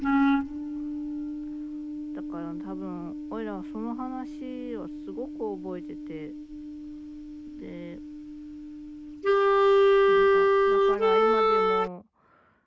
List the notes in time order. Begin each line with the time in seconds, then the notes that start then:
0.00 C#4
0.42 D4
9.23 G4
10.98 A4